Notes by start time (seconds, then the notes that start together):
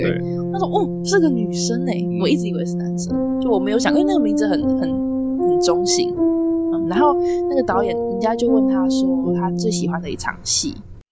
0.00 F3
3.09 C4
3.84 D4
4.61 C4
5.38 F4
6.16 E4
6.94 F4
7.71 A#3
8.46 C4
9.23 F3